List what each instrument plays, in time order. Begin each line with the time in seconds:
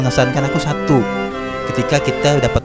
0.00 cello B3, viola D4, violin D5
0.07 violin G5
0.33 cello A3, violin C5 F5
0.66 cello G3, viola G4, violin B4 E5
0.99 violin F5
1.30 cello C4, violin C5 E5
1.61 cello B3
1.95 cello A3, viola A4, violin F5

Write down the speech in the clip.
mengesankan aku satu ketika kita dapat